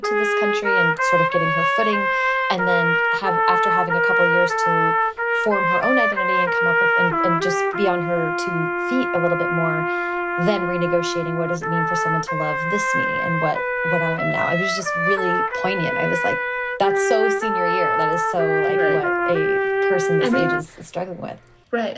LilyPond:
\new Staff \with { instrumentName = "trumpet" } { \time 4/4 \tempo 4 = 93 gis'4 ais'8 c''8 cis''4 c''4 | ais'4 a'4 ais'4 a'4 | ais'8 c''8 d''8 c''8 ais'4 e'8 g'8 | f'1~ |
f'2 a'4 c''4~ | c''4 b'4 e''4 d''8 a'8 | b'2 g'4 a'4~ | a'8 g'4 f'8 g'4. f'8 | }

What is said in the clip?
to this country and sort of getting her footing, and then have after having a couple years to form her own identity and come up with and and just be on her two feet a little bit more then renegotiating what does it mean for someone to love this me and what what I am now. It was just really poignant. I was like, that's so senior year. That is so like right. what a person this I mean, age is, is struggling with. Right.